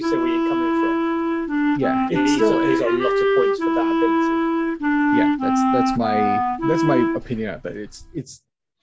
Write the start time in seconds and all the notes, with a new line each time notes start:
0.00 E4
1.47 D4
1.79 C4
2.13 D4
2.37 E4
2.83 F4
2.98 G4
3.58 E4
4.79 D4
5.37 C4
5.99 B3
6.58 E4